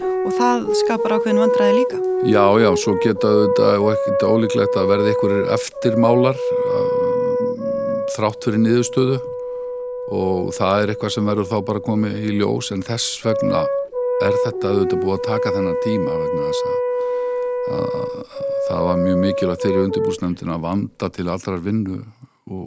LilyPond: \new Staff \with { instrumentName = "horn" } { \time 4/4 \tempo 4 = 95 fis'4 gis'8 ais'8 b'4 fis'4 | gis'8 ais'8 b'4 cis''4 b'4~ | b'4 cis''4 b'2 | cis''4 b'2.~ |
b'1~ | b'4 cis''4 b'4 fis'4 | b'1~ | b'4 cis''2 b'8 a'8 | }